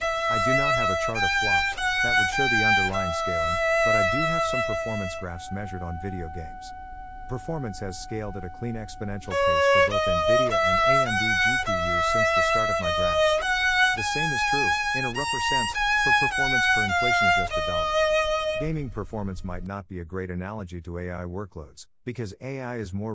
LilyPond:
\new Staff \with { instrumentName = "violin" } { \time 4/4 \tempo 4 = 103 e''2 g''4 fis''4 | g''4 e''2.~ | e''4 fis''2.~ | fis''1 |
cis''4 dis''4 e''4 fis''4 | e''2 dis''4 fis''4 | gis''2 ais''4 gis''4 | fis''4 f''4 dis''2 | }